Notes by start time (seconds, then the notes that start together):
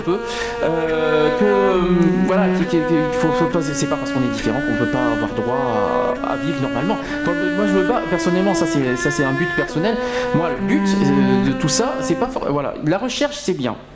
0.00 A#3
0.90 B3
1.74 F#3
2.64 B3
3.51 C#4
4.41 D4
5.28 B3
6.16 C#4
7.08 D4
7.94 E4
8.84 F4
9.68 B3
10.58 G3
11.48 C4